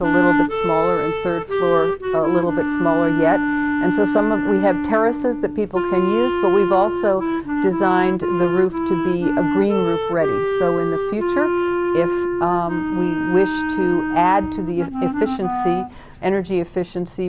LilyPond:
\new Staff \with { instrumentName = "clarinet" } { \time 4/4 \tempo 4 = 121 d'4 a'2 g'4 | fis'8 e'8 d'2.~ | d'2.~ d'8 f'8~ | f'2~ f'8 e'8 d'8 e'8~ |
e'8 f'4 e'4 d'4 a'8~ | a'8 g'2 f'4.~ | f'4. dis'2~ dis'8~ | dis'4.~ dis'16 cis'16 c'8 d'16 c'16 b4 | }